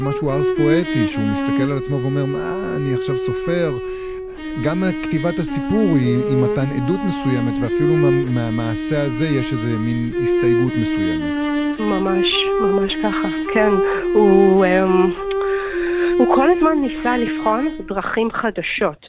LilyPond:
\new Staff \with { instrumentName = "viola" } { \time 4/4 \tempo 4 = 107 gis'8 fis'8 e'8 dis'8 cis'4 fis'4~ | fis'2.~ fis'8. dis'16~ | dis'4.~ dis'16 cis'4 gis4 cis'16~ | cis'4.~ cis'16 f'4 dis'4~ dis'16~ |
dis'2 f'4 dis'4 | d'4 dis'8 f'8 g'4 dis'4 | g'4 f'4 dis'8 f'8 g'4 | f'2 dis'2 | }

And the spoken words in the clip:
משהו ארס פואטי, שהוא מסתכל על עצמו ואומר, מה, אני עכשיו סופר. גם כתיבת הסיפור היא, היא מתן עדות מסוימת, ואפילו מה, מהמעשה הזה יש איזה מין הסתייגות מסוימת. ממש, ממש ככה, כן. הוא... Um... הוא כל הזמן ניסה לבחון דרכים חדשות,